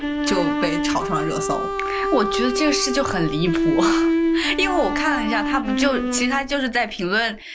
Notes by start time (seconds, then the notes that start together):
0.00 D4
0.99 G4
3.44 E4
4.43 D4
5.64 C4
5.91 B3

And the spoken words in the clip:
就被炒上热搜。我觉得这个事就很离谱，因为我看了一下，他不就其实他就是在评论